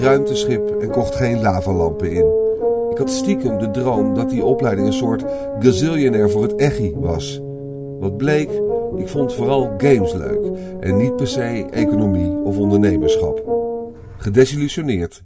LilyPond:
\new Staff \with { instrumentName = "tuba" } { \time 4/4 \tempo 4 = 138 gis2 cis'2 | gis4 a4 ais4 c'4 | cis'4 c'4 ais4 c'4 | cis'4 fis4 gis2 |
cis2. fis8 gis8 | ais8 fis8 b8 gis8 cis'8 b8 ais8 gis8 | fis4 b4 cis'4 d'4~ | d'4 dis'4 a4 ais4 | }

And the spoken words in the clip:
ruimteschip en kocht geen lavalampen in. Ik had stiekem de droom dat die opleiding een soort gazillionaire voor het echi was. Wat bleek, ik vond vooral games leuk en niet per se economie of ondernemerschap. Gedesillusioneerd